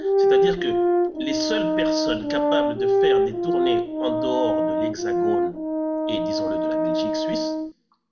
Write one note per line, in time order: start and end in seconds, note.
0.00 0.55 G4
0.56 1.11 F4
1.14 2.21 D#4
2.21 2.75 D4
2.75 3.30 G4
3.32 3.85 F4
3.85 4.95 D#4
4.97 5.52 F4
5.53 7.72 D#4